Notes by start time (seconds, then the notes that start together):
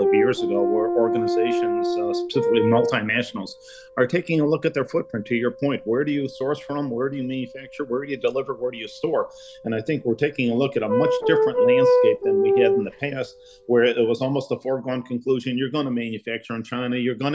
0.00 G4
0.37 F4
2.33 A#4
2.98 C5
10.87 B4
11.22 A4
11.53 B4
12.21 G4